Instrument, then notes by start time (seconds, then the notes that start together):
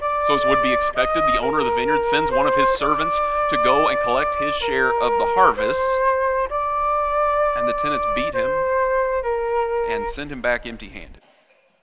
flute
0.00 D5
0.94 D#5
1.41 A#4
2.30 C5
2.79 D5
4.61 A#4
5.56 C5
6.49 D5
8.33 C5
9.22 A#4